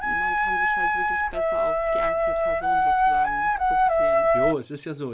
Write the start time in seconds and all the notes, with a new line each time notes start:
0.00 G#5
1.33 E5
2.61 F#5
3.24 G#5
3.58 F#5
3.88 E5